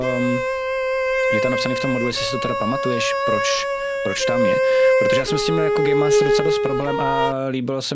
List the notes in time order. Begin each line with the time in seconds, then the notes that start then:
0.01 C5
2.14 C#5
4.19 C5
5.25 G#4
6.85 A#4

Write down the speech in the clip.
um, je tam napsaný v tom modulu, jestli si to teda pamatuješ, proč, proč tam je. Protože já jsem s tím měl jako Game Master docela dost problém a líbilo se